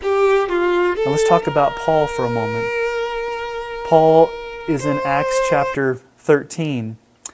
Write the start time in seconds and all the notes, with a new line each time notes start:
0.02 G4
0.48 F4
0.96 A4
1.42 A#4
4.80 C5